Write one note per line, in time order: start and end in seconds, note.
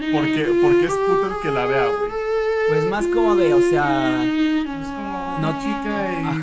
0.00 0.42 D#4
0.45 0.87 F4
0.87 1.29 G4
1.29 2.10 G#4
2.10 2.95 A4
2.99 3.81 F4
3.81 4.65 D#4
4.65 6.34 C#4